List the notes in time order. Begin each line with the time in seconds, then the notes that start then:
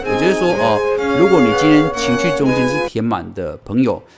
0.00 C4 D#4 G#4 G#5
0.52 G#3 G#4 C5
0.97 C#4 C#5 F5
1.50 B3
1.93 A#3 C#4 F#5
2.42 G#3 D#4 B4 G#5
2.67 F4